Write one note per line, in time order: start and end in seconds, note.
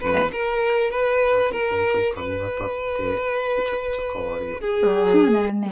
0.00 0.31 B4
0.32 0.90 A#4
0.90 1.51 B4
1.51 2.13 A#4
2.16 4.60 B4
4.60 5.50 G#4